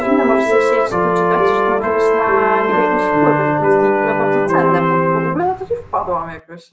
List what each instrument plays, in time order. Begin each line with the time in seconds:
0.00 tuba C4, trombone E4, horn G4, trumpet E5
0.45 tuba A3, horn C5
0.88 tuba F3, trombone F4, horn A4, trumpet D5
1.37 tuba G3
1.79 tuba A3, trombone E4, trumpet C5
2.27 tuba G3
2.71 tuba F#3, trombone D4
3.12 tuba D3
3.58 tuba G3, horn G4, trumpet B4
4.46 tuba E3, trombone C4, trumpet C5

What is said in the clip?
inny może sobie siedzieć i to czytać i że to może mieć na niego jakiś wpływ, więc to jest w ogóle bardzo cenne, bo, bo w ogóle na to nie wpadłam jakoś.